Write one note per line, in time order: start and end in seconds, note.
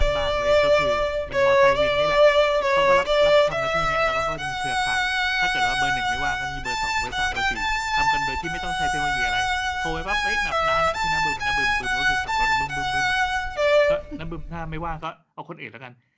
0.00 1.29 D5
1.32 1.75 C#5
1.75 2.61 D5
2.61 3.05 C#5
3.06 3.50 D5
3.51 4.37 E5
4.37 6.64 F#5
6.64 7.07 A5
7.12 7.34 F#5
7.35 7.55 G5
7.55 8.42 A5
8.43 10.07 F#5
10.07 10.51 G#5
10.51 10.94 E5
10.94 11.38 A5
11.40 11.82 G#5
11.82 12.26 F#5
12.27 12.68 A5
12.68 13.56 F#5
13.56 14.00 D5